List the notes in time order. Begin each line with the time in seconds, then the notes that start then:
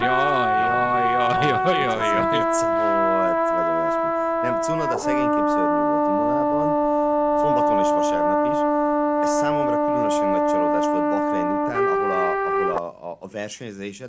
0.00 F#4
1.98 E4
5.01 D4
11.74 G4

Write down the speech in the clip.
Jaj, jaj, jaj, jaj, jaj, jaj. Vicc volt, vagy olyasmi. Nem, Cunoda szegényképp szörnyű volt Imolában, szombaton és vasárnap is. Ez számomra különösen nagy csalódás volt Bahrein után, ahol a, ahol a, a, a versenyzése,